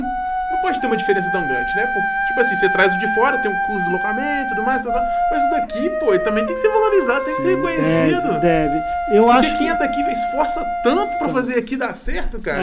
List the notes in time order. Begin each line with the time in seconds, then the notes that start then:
0.00 F#5
0.79 G5
4.85 F5
5.67 D#5
6.46 C5
8.11 F5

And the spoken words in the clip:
não, pode ter uma diferença tão grande, né? Tipo assim, você traz o de fora, tem um custo de deslocamento e tudo mais, mas o daqui, pô, também tem que ser valorizado, tem que ser reconhecido. Deve, deve. Eu Porque acho quem é que... daqui esforça tanto pra fazer aqui dar certo, cara.